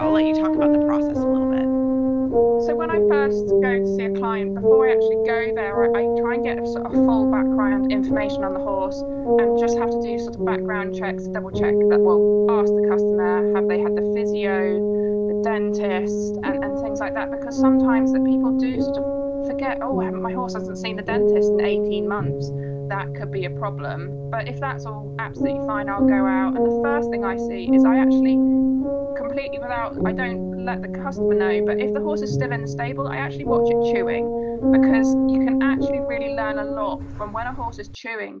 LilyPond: \new Staff \with { instrumentName = "tuba" } { \time 4/4 \tempo 4 = 52 dis'8 d'8 c'4 ais8 gis8 g4 | a4 ais4 c'4 cis'4 | ais4 fis4 gis2~ | gis2~ gis16 cis'4 c'8.~ |
c'16 cis'4 fis4 gis4 cis8.~ | cis2 cis'8 c'8 ais4 | c'4 cis'4 fis4 gis4 | cis4 ais4 c'4 cis'4 | }